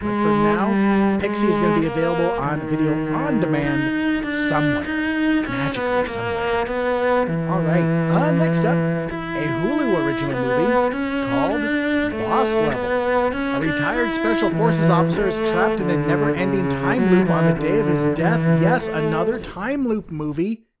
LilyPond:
\new Staff \with { instrumentName = "cello" } { \time 4/4 \tempo 4 = 99 gis4 g4 gis4 ais4 | dis2 dis'4 d'4 | dis'4 cis'8 b8 ais4 b4 | e2. e'4~ |
e'4 b4 cis'4 d'4 | a4 b4 cis'8 d'8 e'4 | e4 a4 d4 cis4 | fis8 e8 d4 e4 a4 | }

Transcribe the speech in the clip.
But for now, Pixie is going to be available on video on demand somewhere. Magically somewhere. All right, uh, next up, a Hulu original movie called Boss Level. A retired Special Forces officer is trapped in a never ending time loop on the day of his death. Yes, another time loop movie.